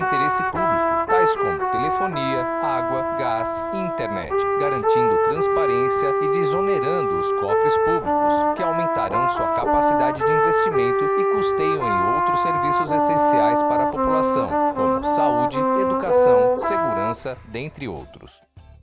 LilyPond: \new Staff \with { instrumentName = "trombone" } { \time 4/4 \tempo 4 = 112 fis'4 e'4 a'8 g'8 fis'4 | e'1 | g'4 a'4 g'2~ | g'2 a'4 d'4 |
e'4 f'8 e'8 d'4 a'4 | g'2 f'2 | d'2 c'4 d'8 c'8 | d'4 c'4 b4 e'4 | }